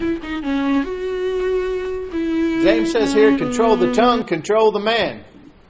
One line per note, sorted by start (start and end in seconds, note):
0.00 0.20 E4
0.22 0.42 D#4
0.42 0.83 C#4
0.83 2.10 F#4
2.12 2.97 E4
2.97 3.39 C#4
3.39 4.22 B3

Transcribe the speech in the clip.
James says here control the tongue, control the man